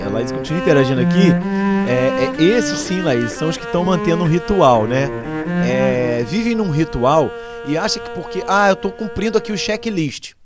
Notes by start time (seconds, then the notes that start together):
0.00 C3
0.48 C4
0.95 F3
1.41 G3
1.88 C4
2.35 D4
2.87 D#4
3.10 D4
3.35 C4
3.58 A#3
3.77 G#3
4.26 A#3
4.76 A#2
5.24 D#3
5.45 F3
5.69 G3
5.94 D#3
6.19 A#3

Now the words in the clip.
a Laís continua interagindo aqui, é, é esses sim, Laís, são os que estão mantendo um ritual, né? É, vivem num ritual e acha que porque, ah, eu tô cumprindo aqui o checklist.